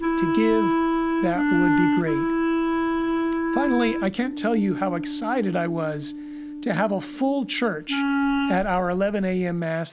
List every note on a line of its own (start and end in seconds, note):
0.00 1.34 E4
1.34 2.03 D4
2.03 4.10 E4
4.10 7.88 D4
7.88 8.57 C#4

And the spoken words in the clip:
to give, that would be great. Finally, I can't tell you how excited I was to have a full church at our 11 a.m. Mass